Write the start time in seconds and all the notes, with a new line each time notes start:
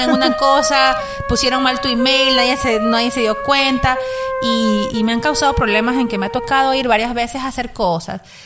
0.00 D#5
0.98 C#5
1.98 C5
2.46 C#5
2.70 D#5
2.94 C#5
3.93 C5
4.92 A#4